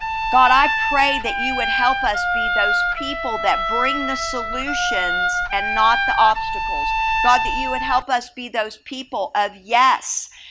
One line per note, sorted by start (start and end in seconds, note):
0.00 1.24 A5
1.24 2.09 G5
2.13 2.95 F5
2.95 4.64 E5
4.66 5.49 F5
5.49 6.34 G5
6.34 8.02 A5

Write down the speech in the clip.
God, I pray that you would help us be those people that bring the solutions and not the obstacles. God, that you would help us be those people of yes.